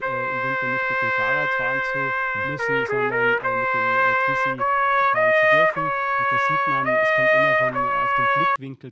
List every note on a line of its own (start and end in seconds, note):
0.01 2.58 C5
2.58 2.87 A#4
2.89 3.10 G#4
3.10 3.39 A#4
3.43 4.57 C5
4.58 5.14 C#5
5.14 5.71 D#5
5.75 6.84 C#5
6.84 7.70 D#5
7.74 8.56 C#5